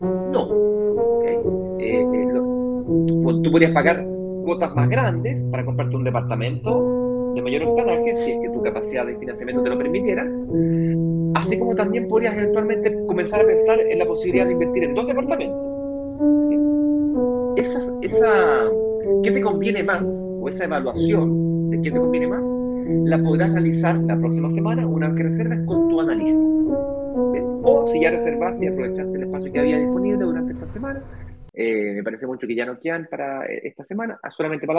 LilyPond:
\new Staff \with { instrumentName = "tuba" } { \time 4/4 \tempo 4 = 63 fis8 gis8 ais8 fis8 b4 e4 | fis4 b,2 b4 | ais4 gis4 b4 e4 | fis4 gis4 a4 b4 |
cis'4 d'4 b4 a4 | g4 fis4 e4 b4 | e2. e'8 dis'8 | cis'8 b8 ais4 fis4 b4 | }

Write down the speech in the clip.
No. ¿ok? Eh, eh, lo- tú, tú podrías pagar cuotas más grandes para comprarte un departamento de mayor octanaje, si es que tu capacidad de financiamiento te lo permitiera, así como también podrías eventualmente comenzar a pensar en la posibilidad de invertir en dos departamentos. ¿bien? Esa, esa, ¿Qué te conviene más? O esa evaluación de qué te conviene más, la podrás realizar la próxima semana una vez que reserves con tu analista. ¿Bien? O si ya reservaste y aprovechaste el espacio que había disponible durante esta semana, eh, me parece mucho que ya no quedan para eh, esta semana, ah, solamente para